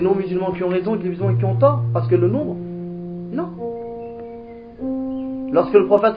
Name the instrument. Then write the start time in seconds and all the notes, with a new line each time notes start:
tuba
0.00 F3
1.19 A#2
2.40 F3
3.57 A#3
4.80 C4